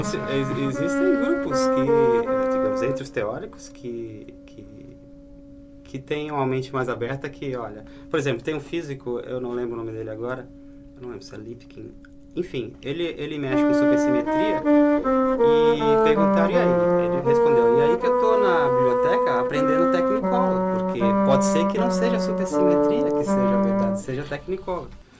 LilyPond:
\new Staff \with { instrumentName = "bassoon" } { \time 4/4 \tempo 4 = 80 gis4 cis'4 c'8 ais8 c'4 | cis'1~ | cis'1~ | cis'1~ |
cis'2 d'4 dis'8 d'8 | c'8 ais8 a8 g8 f4 ais4 | b2 c'4 fis4 | g4 fis4 d4 g4 | }